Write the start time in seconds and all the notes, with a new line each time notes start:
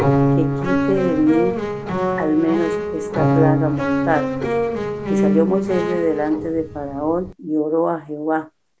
0.00 C#3
0.64 C#4
0.95 C4
1.27 A#3
1.57 G#3
1.89 F#3
2.52 G#3
3.17 C#3
3.77 C#4
4.10 C4
4.43 A#3
4.74 G#3
5.06 G3
5.69 G#3